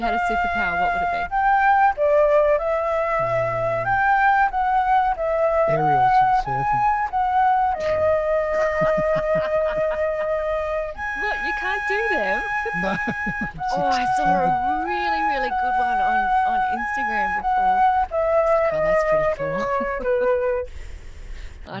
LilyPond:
\new Staff \with { instrumentName = "flute" } { \time 4/4 \tempo 4 = 93 f''2 g''4 d''4 | e''2 g''4 fis''4 | e''4 fis''4 gis''4 fis''4 | dis''1~ |
dis''4 gis''2.~ | gis''4 fis''2 gis''4 | fis''2 gis''4 fis''4 | e''4 dis''4 cis''4 b'4 | }